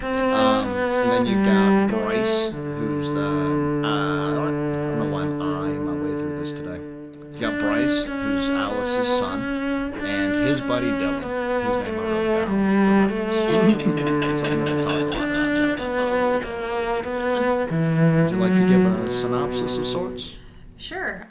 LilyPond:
\new Staff \with { instrumentName = "cello" } { \time 4/4 \tempo 4 = 95 c'4 b4 g4 a4 | d1~ | d2.~ d8. d'16~ | d'8. cis'4 b4 cis'4 d'16~ |
d'8. cis'4 b4 a4 g16~ | g8. a4 d2~ d16 | d'4 b4 ais4 b4 | e4 fis4 b,2 | }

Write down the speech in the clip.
Um, and then you've got Bryce, who's uh, uh, I don't know why I'm eyeing my way through this today. You got Bryce, who's Alice's son, and his buddy Dylan, whose name I wrote down for reference. so I'm going to talk a lot about Dylan today. oh dear Dylan. Would you like to give a synopsis of sorts? Sure.